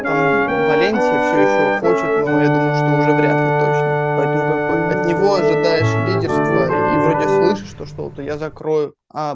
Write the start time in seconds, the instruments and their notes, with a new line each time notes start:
0.00 tuba C#4, trombone C#4, horn G#4, trumpet F5
0.47 tuba A#3, horn A#4, trumpet G5
0.91 tuba B3, trombone D4, horn B4, trumpet F#5
1.35 tuba G3, trumpet G5
1.81 tuba A3, trombone C#4, horn A4, trumpet E5
2.25 tuba D3, trombone D4, trumpet F#5
4.68 tuba E3
4.89 tuba F#3
5.16 tuba G3
5.34 tuba A3, trumpet E5
5.59 horn E4
5.78 tuba A2, trombone C#4, horn A4
6.03 horn G4
6.24 tuba D3, trombone A3, horn F#4, trumpet D5
6.46 tuba E3, horn G4
6.68 tuba F#3, trombone D4, horn A4, trumpet C5
6.91 tuba D3, horn F#4
7.13 tuba G3, horn G4, trumpet B4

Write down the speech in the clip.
Там Валенсия все еще хочет, но я думаю, что уже вряд ли точно. Поэтому как бы от него ожидаешь лидерства и вроде слышишь, что что-то я закрою, а